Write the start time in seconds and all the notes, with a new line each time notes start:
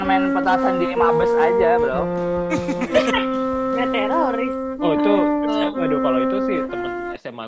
0.00 C#4
0.46 C4
0.94 A#3
1.92 F3
2.88 C4
4.77 D4
5.72 C4
6.68 F4